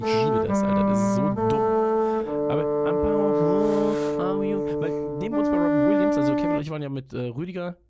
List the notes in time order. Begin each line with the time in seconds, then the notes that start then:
0.00 A3
0.48 G3
1.35 A3
2.25 D3
5.29 D4